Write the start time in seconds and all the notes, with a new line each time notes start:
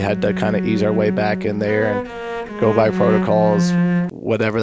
0.00 F#3
1.67 B3
2.05 A#3
2.47 G#3
2.85 F#3
3.27 F3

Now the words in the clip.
had to kind of ease our way back in there and go by protocols, whatever